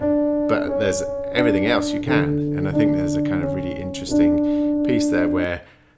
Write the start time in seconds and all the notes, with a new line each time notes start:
0.00 D4
0.67 C#4
1.35 D4
2.06 D3
2.72 D4
3.40 C#4
4.10 D4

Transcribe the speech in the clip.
but there's everything else you can. And I think there's a kind of really interesting piece there where